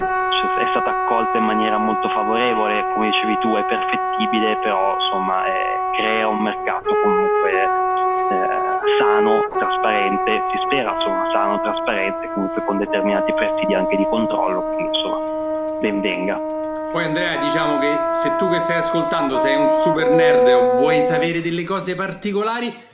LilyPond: \new Staff \with { instrumentName = "trombone" } { \time 4/4 \tempo 4 = 90 fis'1~ | fis'1~ | fis'2~ fis'16 gis'4 fis'8.~ | fis'4~ fis'16 gis'4 fis'4.~ fis'16~ |
fis'16 e'2. dis'8.~ | dis'1~ | dis'2 e'2~ | e'4 dis'4 b2 | }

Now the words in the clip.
è stata accolta in maniera molto favorevole, come dicevi tu è perfettibile, però insomma è, crea un mercato comunque eh, sano, trasparente, si spera insomma sano, trasparente, comunque con determinati presidi anche di controllo, quindi insomma ben venga. Poi Andrea, diciamo che se tu che stai ascoltando sei un super nerd o vuoi sapere delle cose particolari,